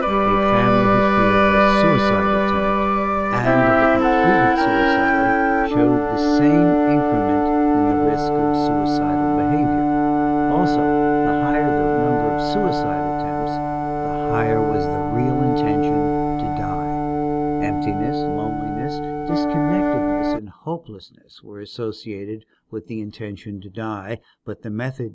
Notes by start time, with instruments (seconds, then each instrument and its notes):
0.00 bassoon G3, clarinet G4, oboe B4, flute D5
3.42 bassoon C4, clarinet E4, oboe G4, flute E5
3.99 oboe A4, flute F#5
4.56 bassoon C#4, oboe A#4, flute G5
5.11 oboe A4
5.69 bassoon D4, clarinet D4, flute F#5
7.96 bassoon D3
19.27 bassoon D4